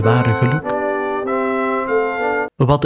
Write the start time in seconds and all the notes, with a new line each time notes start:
0.00 A3 C4 A4 F#5
0.62 B3 D4 G4 D5
1.23 C4 E5
1.87 A3 A4 F5
2.17 B3 D4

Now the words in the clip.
ware geluk? Wat